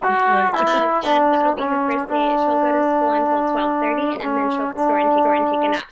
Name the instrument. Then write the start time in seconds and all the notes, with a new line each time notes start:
trombone
0.03 F#4
0.53 E4
1.04 D4
1.58 C#4
2.08 D4
4.22 C#4
4.75 D4